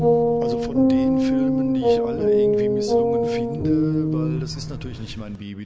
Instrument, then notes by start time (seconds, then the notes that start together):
tuba
0.00 A#3
0.74 C4
1.81 A#3
2.18 G#3
2.87 A#3
3.60 D#3